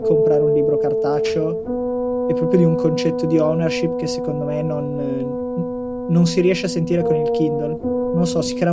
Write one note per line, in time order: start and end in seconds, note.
0.00 1.64 A3
1.66 6.99 B3
6.99 7.81 A#3
7.82 8.64 B3